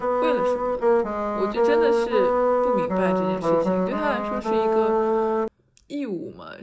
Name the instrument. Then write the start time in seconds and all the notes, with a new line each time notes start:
bassoon
0.00 B3
0.80 A#3
1.03 G#3
1.54 A#3
2.10 B3
2.89 F#3
3.41 E3
3.64 F#3
3.90 G#3
4.43 A3